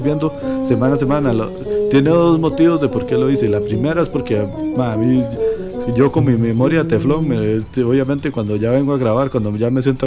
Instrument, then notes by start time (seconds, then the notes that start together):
tuba
0.00 C#4
0.41 C4
0.83 A#3
1.02 G#3
1.24 F#3
1.64 G#3
2.05 C#3
2.49 C#4
2.90 B3
3.08 A3
3.29 G#3
3.71 F#3
4.12 B3
4.32 C#4
4.52 D#4
4.72 B3
4.93 E4
5.14 C#4
5.36 A3
5.56 F#3
5.73 B3
6.15 B2
6.59 E3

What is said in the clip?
viendo semana a semana. tiene dos motivos de por qué lo hice. La primera es porque a mí, yo con mi memoria teflón, obviamente cuando ya vengo a grabar, cuando ya me siento